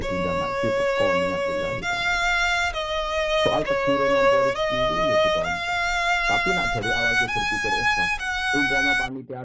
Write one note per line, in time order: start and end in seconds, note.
0.02 1.82 C#5
1.82 2.73 F5
2.73 3.64 D#5
3.65 4.55 C#5
4.55 5.44 D#5
5.44 6.80 F5
6.82 7.27 F#5
7.27 8.18 G#5
8.19 9.08 F#5